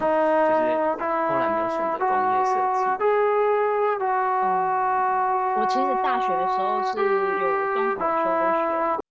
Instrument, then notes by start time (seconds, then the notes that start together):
trombone
0.00 D#4
0.99 E4
2.00 F#4
3.00 G#4
3.99 F#4
6.96 G4
7.99 E4